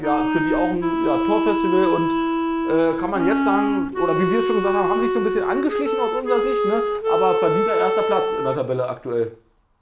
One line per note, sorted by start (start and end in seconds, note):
0.00 0.78 D#4
0.78 3.12 E4
3.12 3.90 C#4
3.92 5.67 F#4
5.67 5.83 G#4
5.83 6.22 A4
6.23 7.01 G#4
7.01 8.57 A4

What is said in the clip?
Ja, für die auch ein ja, Torfestival und äh, kann man jetzt sagen, oder wie wir es schon gesagt haben, haben sich so ein bisschen angeschlichen aus unserer Sicht, ne? aber verdient der erster Platz in der Tabelle aktuell.